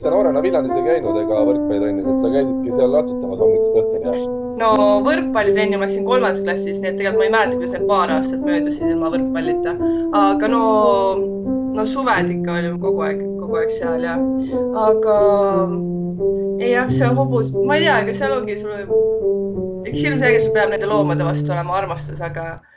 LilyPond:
\new Staff \with { instrumentName = "tuba" } { \time 4/4 \tempo 4 = 89 c'4 f'8 e'8 d'4 c'4 | b4 a4 b4 c'4 | g2~ g8 a8 b8 g8 | c'8 d'8 e'8 c'8 f'8 e'8 d'8 c'8 |
ais8 g8 c'4 f4 g4 | a8 b8 c'8 b8 a8 g8 f4 | g4 c4 g4 gis4 | a8 g8 fis8 d8 a4 d4 | }